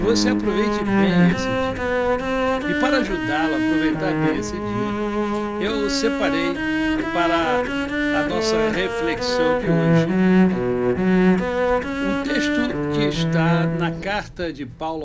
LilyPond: \new Staff \with { instrumentName = "cello" } { \time 4/4 \tempo 4 = 137 gis,4 gis4 g8 f8 c'4 | b4 c'4 d'4 dis'4~ | dis'4 dis4 gis2~ | gis4 cis'2 dis'4 |
e'4 b8 cis'8 d'4 a4 | ais4 b4 e4 fis4 | b,4 fis4 b4 cis'4 | d'4 d4 e2 | }